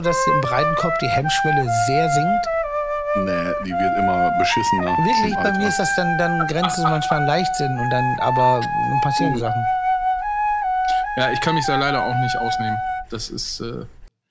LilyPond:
\new Staff \with { instrumentName = "flute" } { \time 4/4 \tempo 4 = 147 c''4 d''4 e''8 f''8 g''4 | f''2 e''8 d''4.~ | d''4 f''2 ais''8. dis''16 | a''4 g''2. |
fis''2. gis''4 | a''4 gis''2 fis''4~ | fis''4 gis''4 fis''4 gis''4 | a''8 g''8 fis''2. | }